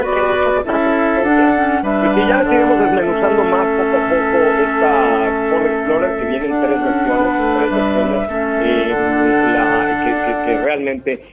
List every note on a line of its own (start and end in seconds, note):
0.00 0.63 B3
0.00 0.62 F#4
0.00 0.60 B4
0.00 0.64 D5
0.63 1.22 C#4
0.63 1.23 E4
0.63 1.82 A4
0.63 1.23 E5
1.22 1.82 D4
1.22 1.53 D4
1.22 1.83 F#5
1.56 1.82 C#4
1.82 2.42 G3
1.82 3.02 D4
1.82 2.42 B4
1.82 2.12 E5
2.12 2.27 F#5
2.28 2.43 G5
2.43 3.03 D3
2.43 7.08 A4
2.43 3.00 F#5
3.00 6.46 A3
3.00 6.47 C#4
3.00 6.45 E5
6.46 6.76 D4
6.46 8.27 D4
6.46 7.67 F#5
6.80 7.08 C#4
7.08 7.37 B3
7.08 8.28 B4
7.37 7.67 A3
7.69 8.27 G3
7.69 8.88 E5
8.27 8.86 A3
8.27 8.87 C#4
8.27 10.65 A4
8.86 10.06 D3
8.86 10.65 D4
8.86 10.65 F#5
10.09 10.65 D4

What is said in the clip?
entre muchas otras asistencias. Pues sí, ya les iremos desmenuzando más poco a poco esta Ford Explorer que viene en tres versiones, tres versiones eh, la, que, que, realmente